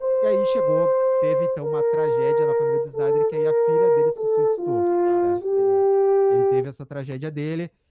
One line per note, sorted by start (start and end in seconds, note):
0.00 1.62 C5
1.62 2.87 A#4
2.93 3.31 A4
3.31 4.15 A#4
4.16 4.57 A4
4.57 5.40 F4
5.40 6.65 G4